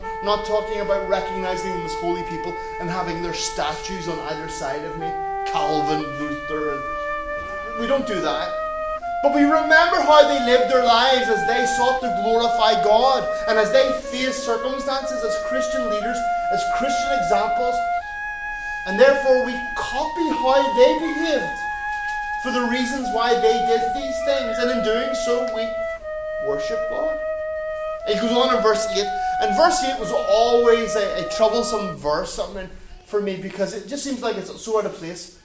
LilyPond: \new Staff \with { instrumentName = "flute" } { \time 4/4 \tempo 4 = 60 a'1~ | a'4 g'4 d''2 | dis''4 f''2 g''4 | f''4 dis''4 cis''4 dis''4 |
f''2 gis''2 | ais''4 gis''2 fis''4 | e''2 dis''2 | e''4 fis''4 dis''2 | }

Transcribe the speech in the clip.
I'm not talking about recognizing them as holy people and having their statues on either side of me. Calvin, Luther, and we don't do that. But we remember how they lived their lives as they sought to glorify God and as they faced circumstances as Christian leaders, as Christian examples. And therefore, we copy how they behaved for the reasons why they did these things. And in doing so, we worship God. It goes on in verse 8. And verse 8 was always a, a troublesome verse mean, for me because it just seems like it's so out of place.